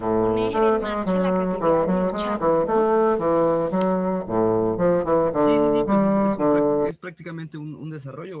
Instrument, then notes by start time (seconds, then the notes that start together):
bassoon
0.00 A2
0.52 A3
0.81 G#3
1.05 F#3
1.60 E3
1.86 F#3
2.11 G#3
2.39 E3
2.66 A3
3.18 E3
3.70 F#3
4.27 A2
4.77 F3
5.04 E3
5.32 D3
5.86 G3
6.37 D3